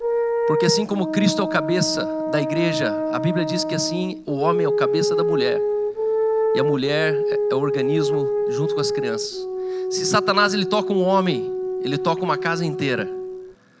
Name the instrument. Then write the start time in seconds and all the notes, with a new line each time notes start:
horn
0.00 A#4
0.88 D#4
4.28 G#4
5.95 A4
6.81 G#4
9.31 F#4